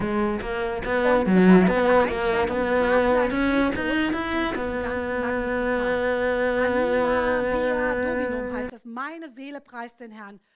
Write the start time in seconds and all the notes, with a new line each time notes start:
0.00 G#3
0.41 A#3
0.84 B3
1.25 F#3
1.67 B3
2.08 A#3
2.48 B3
3.30 C#4
3.75 D#4
4.12 E4
4.55 B3